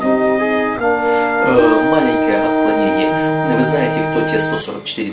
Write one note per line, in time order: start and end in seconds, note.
0.00 0.77 C4
0.00 0.38 D#4
0.00 0.40 G4
0.00 0.77 D#5
0.38 0.78 D#4
0.38 0.77 G#4
0.77 1.54 A#3
0.77 1.58 D4
0.77 4.61 A#4
0.77 1.57 F5
1.56 3.09 D#4
1.56 4.61 D#4
1.56 4.61 G5
3.09 4.61 D#3